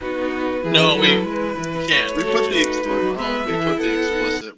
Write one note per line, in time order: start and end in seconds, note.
0.01 0.63 B3
0.01 0.61 D#4
0.01 0.63 F#4
0.01 1.90 B4
0.61 0.94 E3
0.61 2.19 E4
0.61 0.95 G#4
0.94 1.23 F#3
0.94 1.26 A4
1.23 1.55 G#3
1.23 2.20 B4
1.58 1.89 E3
1.90 2.84 A3
1.90 2.52 C#5
2.20 2.52 F#4
2.20 2.52 A4
2.52 2.84 D#4
2.52 2.84 F#4
2.52 3.15 B4
2.84 3.00 G#3
2.84 3.15 D#4
2.84 3.16 F#4
3.00 3.14 F#3
3.14 3.46 G#3
3.14 3.46 B3
3.14 3.46 B4
3.14 3.79 E5
3.46 3.77 E3
3.46 4.09 E4
3.46 3.62 A4
3.63 3.76 G#4
3.76 4.40 B3
3.76 4.39 A4
3.76 4.41 F#5
4.10 4.41 D#4